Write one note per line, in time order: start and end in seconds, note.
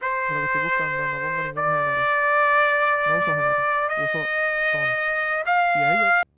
0.01 1.55 C5
1.55 3.88 D5
3.88 5.44 D#5
5.45 6.23 F5